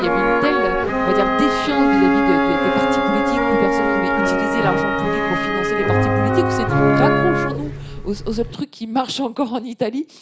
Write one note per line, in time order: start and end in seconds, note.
0.00 0.83 A#3
0.00 0.43 C#4
0.00 0.43 F4
0.00 0.86 C#5
0.43 0.86 C#4
0.43 0.85 F#4
0.86 1.69 G#3
0.86 1.69 C4
0.86 3.36 G#4
0.86 1.70 D#5
1.69 5.86 C#4
1.69 2.53 C#4
1.69 4.20 F5
2.53 3.36 C4
3.36 3.77 A#3
3.36 5.03 A#4
3.77 4.19 G#3
4.19 4.61 F#3
4.19 6.70 D#5
4.62 5.02 D#3
5.02 5.85 G#3
5.02 6.28 G#4
5.86 6.68 G#2
5.86 6.69 C4
6.28 6.69 F#4
6.68 7.52 C#3
6.68 7.53 G#3
6.68 7.53 F4
6.68 7.53 C#5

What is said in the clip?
y avait une telle, on va dire, défiance vis-à-vis des partis politiques, plus personne ne voulait utiliser l'argent public pour financer les partis politiques, on s'est dit, raccrochons-nous aux, autres trucs qui marchent encore en Italie.